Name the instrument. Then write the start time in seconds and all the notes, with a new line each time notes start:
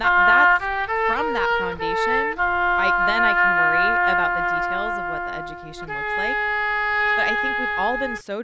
oboe
0.02 F4
0.59 G4
0.87 A4
1.16 A#4
1.78 A4
2.36 F4
5.87 G#4